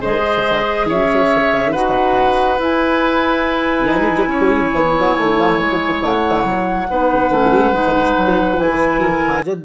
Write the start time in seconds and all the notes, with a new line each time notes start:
0.00 G#3 G#4 C5 D#5
0.88 C#4 C#5 E5
1.71 D#4 F#4 B4 F#5
2.58 E4 G#5
3.86 D#4
4.27 C#4 C#5
4.73 B3
5.17 A3
5.59 G#3
6.02 A3 F#5
6.43 F#3
6.88 B3 D#4 B4
7.30 A3 C#4
7.72 G#3 D#4
8.17 F#3
8.57 E3 E4 G#5
9.01 A#4